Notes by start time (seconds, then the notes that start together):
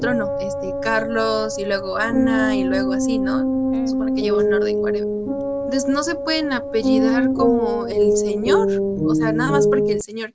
0.00 C#4
2.12 C4
4.20 G#3
5.25 C#4
6.82 C4
7.38 A#3
7.89 G#3
8.45 G3
8.97 D#3
9.48 G#3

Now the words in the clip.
trono, este, Carlos y luego Ana y luego así, ¿no? Supone que llevo en orden, whatever. Entonces, no se pueden apellidar como el señor, o sea, nada más porque el señor